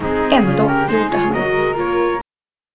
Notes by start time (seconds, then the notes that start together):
0.00 G#3 C4 D#4 G#4
0.43 C#3 C#4 F4
0.67 G4 A#4
0.86 G#3 D#4 G#4 C5
1.09 F4 C#5
1.31 F#3 F#4 A#4 D#5
1.57 G#3
1.74 A#3 F4 C#5